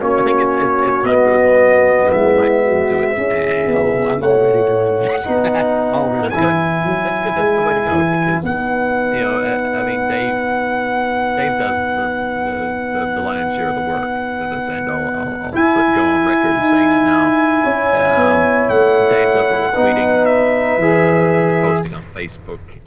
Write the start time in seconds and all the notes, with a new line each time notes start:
0.00 A#3 C#4 F#4 C#5
1.03 B3 D#5
2.11 G#3 E4 E5
2.63 F#4
3.14 C#4 E4 G#4
3.66 B3
4.20 A3 C#5 F#5
5.24 B3 D#4 B4
6.30 E3 E4 G#5
6.84 F#3
7.36 G#3
7.89 E3
8.43 B3 D#4 F#5
15.52 E4 G#5
16.57 D#4
17.63 C#4 C#5
18.16 B3
18.69 A3 F#5
19.71 B3 D#4 B4
20.25 E5
20.77 E3 G#4